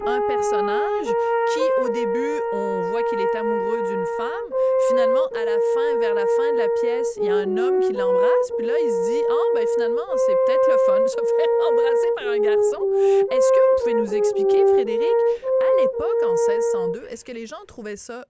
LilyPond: \new Staff \with { instrumentName = "horn" } { \time 4/4 \tempo 4 = 113 gis'2 ais'4 c''8 ais'8~ | ais'1~ | ais'8 c''4. ais'2~ | ais'4. gis'8 fis'4 b'4 |
ais'2. c''4~ | c''4 ais'2 gis'4 | g'4 c''4 ais'8 gis'8 g'4 | ais'4 c''4 ais'2 | }